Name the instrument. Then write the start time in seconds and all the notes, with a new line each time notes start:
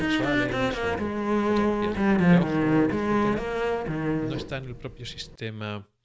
cello
0.00 D#4
0.24 D4
0.51 C4
0.73 A#3
0.98 G#3
1.96 G3
2.19 F3
2.41 D#3
2.91 G#3
3.37 A#3
3.87 D#3